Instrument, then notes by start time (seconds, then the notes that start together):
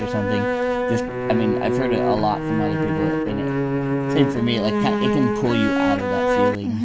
cello
0.00 B3
1.08 B2
2.17 D#3
3.28 C#3
4.35 G#3
5.48 C#4
5.99 B3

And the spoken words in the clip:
or something, this, I mean, I've heard it a lot from other people, and it same for me. Like it can pull you out of that feeling.